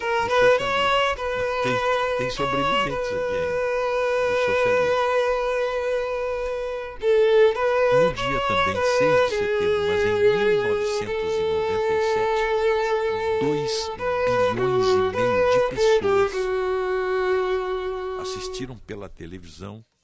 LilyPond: \new Staff \with { instrumentName = "violin" } { \time 4/4 \tempo 4 = 103 ais'8 b'8 cis''4 b'2 | cis''4 b'2.~ | b'1 | a'4 b'4 cis''4 b'4 |
gis'2. a'4~ | a'1 | b'4 fis'4 b'4 a'8 g'8 | fis'1 | }